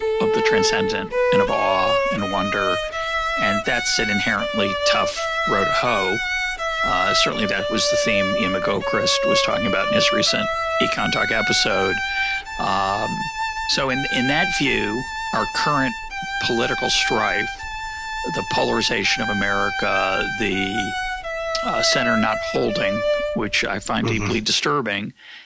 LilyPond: \new Staff \with { instrumentName = "violin" } { \time 4/4 \tempo 4 = 82 a'4. b'8 cis''4 dis''4 | e''4 fis''4 d''4 e''4 | fis''4 e''4 d''2 | cis''4 d''4 e''4 fis''4 |
g''4 a''2 g''4 | a''2 g''2 | a''2 g''2 | fis''4 e''2 d''4 | }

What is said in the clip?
of the transcendent and of awe and wonder and that's an inherently tough road to hoe uh, certainly, that was the theme Iain McGilchrist was talking about in his recent Econ Talk episode. Um, so, in in that view, our current political strife, the polarization of America, the uh, center not holding, which I find mm-hmm. deeply disturbing,